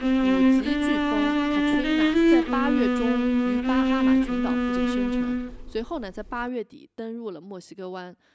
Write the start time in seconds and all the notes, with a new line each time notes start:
0.00 C4
0.65 D4
1.83 D#4
2.13 E4
2.47 B3
3.63 C4
4.27 B3